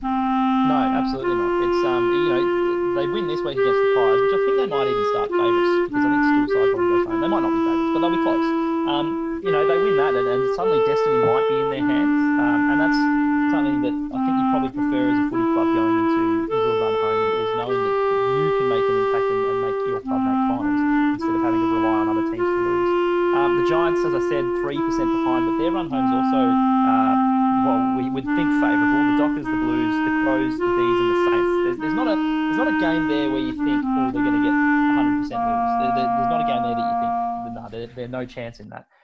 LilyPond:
\new Staff \with { instrumentName = "clarinet" } { \time 4/4 \tempo 4 = 51 c'4 f'2 g'4 | gis'8 f'8 d'8 g'16 f'16 e'2 | g'4 a'4 d'2 | c'8 d'8 e'4 a'4 g'4~ |
g'4 c'8 d'8 e'4 f'4~ | f'4 e'4 c'2 | d'4 dis'4 f'4 dis'4~ | dis'8 d'16 c'16 d'4 ais2 | }